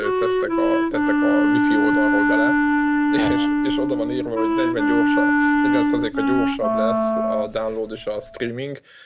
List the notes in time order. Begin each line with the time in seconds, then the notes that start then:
0.00 F#4
0.46 E4
0.90 D4
4.32 E4
4.75 D4
6.11 C#4
6.59 A3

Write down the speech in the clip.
tesztek a, tettek a wifi oldalról bele, és, és oda van írva, hogy 40 gyorsa, 40%-a gyorsabb lesz a download és a streaming,